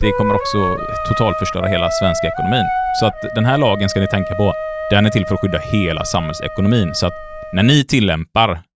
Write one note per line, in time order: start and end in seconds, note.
0.01 0.40 B4
0.40 0.77 C#5
0.77 1.54 D#5
1.58 2.34 E5
2.34 3.11 F#5
3.11 7.76 D#5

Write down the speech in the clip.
Det kommer också totalförstöra hela svenska ekonomin. Så att den här lagen ska ni tänka på. Den är till för att skydda hela samhällsekonomin. Så att när ni tillämpar